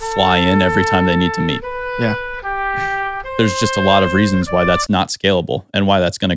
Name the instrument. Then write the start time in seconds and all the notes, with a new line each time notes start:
oboe
0.00 A4
1.62 B4
2.43 G4
3.24 C5
4.46 D5